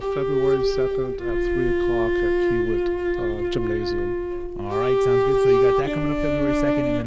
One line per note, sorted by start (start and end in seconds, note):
0.00 1.18 G4
1.18 4.70 F4
4.70 5.85 G4
5.85 7.03 D4